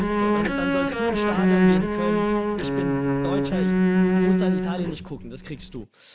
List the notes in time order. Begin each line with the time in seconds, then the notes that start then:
0.00 G#3
0.47 C#4
0.92 A#3
1.13 G#3
1.36 F#3
1.81 G#3
2.61 C#3
3.50 F#3